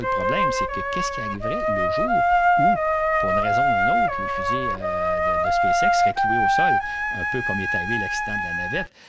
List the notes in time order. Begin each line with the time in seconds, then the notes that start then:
0.02 C5
0.68 C#5
1.39 D#5
2.07 F5
2.75 D#5
3.42 F5
4.07 C#5
4.80 D#5
5.44 F5
6.15 G5
6.80 G#5